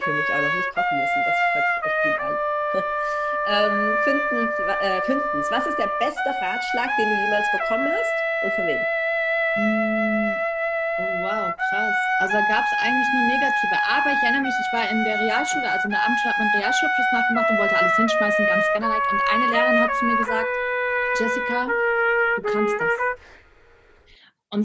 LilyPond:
\new Staff \with { instrumentName = "trumpet" } { \time 4/4 \tempo 4 = 83 cis''4 f''4. dis''8 d''4~ | d''1~ | d''8 fis''4 gis''4 e''4.~ | e''1 |
fis''4 gis''2. | fis''2 gis''4 fis''4 | e''4 dis''4 cis''4 dis''8 cis''8 | b'2 ais'4 gis'8 ais'16 b'16 | }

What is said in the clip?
für mich auch noch nicht kochen müssen. Das hört sich echt gut an. Ähm, fünftens, äh, fünftens, was ist der beste Ratschlag, den du jemals bekommen hast und von wem? Mm, oh wow, krass. Also gab es eigentlich nur negative. Aber ich erinnere mich, ich war in der Realschule, also in der Abendschule hat man Realschulabschluss nachgemacht und wollte alles hinschmeißen, ganz generell. Und eine Lehrerin hat zu mir gesagt, Jessica, du kannst das. Und